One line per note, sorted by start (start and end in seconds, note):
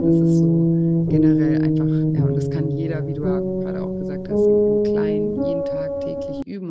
0.00 1.07 E3
1.09 2.16 D#3
2.16 3.22 C#3
3.22 4.29 F#3
4.29 5.36 G#3
5.36 6.42 C#4